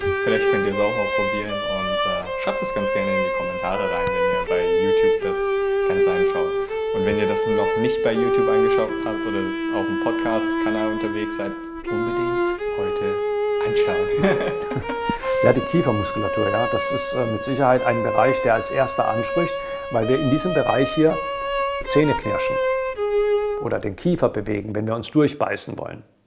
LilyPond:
\new Staff \with { instrumentName = "violin" } { \time 4/4 \tempo 4 = 81 g'4 c''4 d''4 c''4~ | c''4 b'4 a'4 g'4~ | g'4 a'2 g'4 | e'1 |
f'4 gis'2. | ais'8 c''8 cis''2. | c''4 cis''2 dis''4~ | dis''8 cis''4 c''16 ais'16 c''4 gis'4 | }